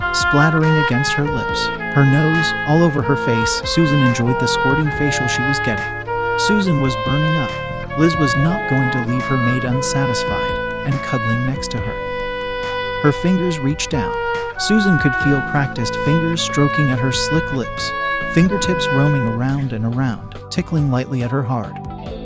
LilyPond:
\new Staff \with { instrumentName = "oboe" } { \time 4/4 \tempo 4 = 99 f'4 ais'8 gis'8 ais'4 gis'4~ | gis'4 ais'4 c''4 ais'4 | gis'2 ais'4 c''4~ | c''4 cis''4 gis'4 cis''4 |
b'2 cis''4 b'4~ | b'2. ais'4 | fis'2 b'4 cis''4 | b'4 cis''4. b'4. | }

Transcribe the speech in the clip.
splattering against her lips, her nose, all over her face. Susan enjoyed the squirting facial she was getting. Susan was burning up. Liz was not going to leave her maid unsatisfied and cuddling next to her. Her fingers reached down. Susan could feel practiced fingers stroking at her slick lips, fingertips roaming around and around, tickling lightly at her hard.